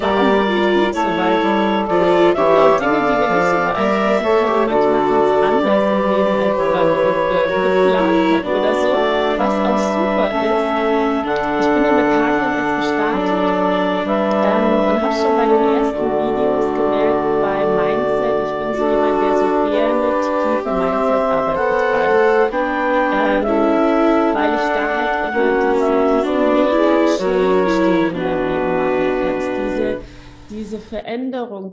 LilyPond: <<
  \new Staff \with { instrumentName = "clarinet" } { \time 4/4 \tempo 4 = 64 d''4 cis''4 d''8 e''8 f''4 | e''4 d''2 cis''4~ | cis''4 d''4 e''2 | fis''2 d''4 e''4~ |
e''8 d''2.~ d''8~ | d''2 e''4 fis''4 | g''4 e''4 fis''4. e''8 | d''4 cis''4 b'2 | }
  \new Staff \with { instrumentName = "saxophone" } { \time 4/4 ais'4 a'4. cis''8 d''4~ | d''8 cis''8 a'4 b'2 | ais'4 fis'4 b'4 a'4~ | a'2. b'4 |
a'4 fis'2. | a'4 b'4 c''2 | b'4 a'2 fis'4~ | fis'8 gis'8 ais'4 fis'2 | }
  \new Staff \with { instrumentName = "viola" } { \time 4/4 g'8 f'8 e'4 f'8 g'8 a'4 | ais'8 a'16 g'16 fis'4 g'2 | fis'8 e'8 d'2 cis'4 | d'1 |
cis'4 a2. | fis'4 g'2 a'4 | d'4 e'4 d'4 cis'4 | d'8 e'8 fis'8 e'8 d'2 | }
  \new Staff \with { instrumentName = "bassoon" } { \time 4/4 g4 a8 g8 f8 e8 d8 f8 | g8 a8 d4 g4 e4 | fis4 b8 a8 g4 a4 | d2 fis4 g4 |
a4 d2. | d'2 c'4 b8 a8 | b4 cis'4 d'4 ais4 | b4 fis4 b,2 | }
>>